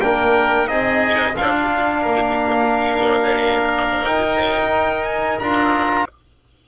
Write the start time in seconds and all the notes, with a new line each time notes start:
0.00 A#3 D4 A#4 G5
0.66 C4 D#4 G#4 D#5
1.35 D4 F4 F5
2.01 A#3 A#4
4.05 D#4 G5
5.03 G#5
5.39 D4 F4 A#5